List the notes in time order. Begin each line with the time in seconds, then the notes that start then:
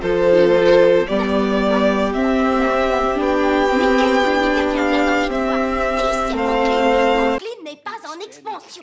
0.00 F3 F4 A4 C5
1.07 G3 B3 G4 D5
2.13 C4 E5
3.14 B3 D4
3.22 G5
3.69 C4
4.24 D4
4.76 F5
5.27 C4 E5
6.32 A3 C5 F5